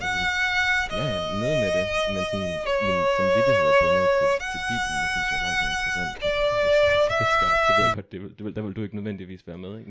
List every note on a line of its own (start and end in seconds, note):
0.00 0.88 F#5
0.89 2.66 D#5
2.66 4.39 C#5
4.39 6.16 F#5
6.21 7.09 D5
7.09 7.94 E5